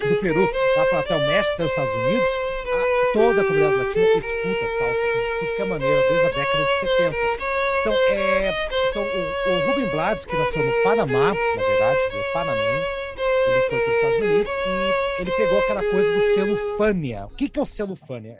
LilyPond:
\new Staff \with { instrumentName = "violin" } { \time 4/4 \tempo 4 = 114 gis'8 ais'8 c''4 d''4 c''4~ | c''4 b'4 g'4. a'8 | ais'2. c''4 | cis''4 c''8 ais'8 cis''4 c''8 cis''8 |
dis''8 c''8 cis''2~ cis''8 b'8 | ais'4 gis'8 ais'8 c''4 cis''4~ | cis''4 c''4 ais'4 gis'8 cis''8~ | cis''4 c''4 gis'2 | }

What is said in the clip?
Do Peru lá para até o México, até os Estados Unidos, a, toda a comunidade latina escuta salsa de tudo que é maneira desde a década de 70. Então, é, então o, o Ruben Blades, que nasceu no Panamá, na verdade, ele é panamenho, ele foi para os Estados Unidos e ele pegou aquela coisa do selo Fania. O que, que é o selo Fania?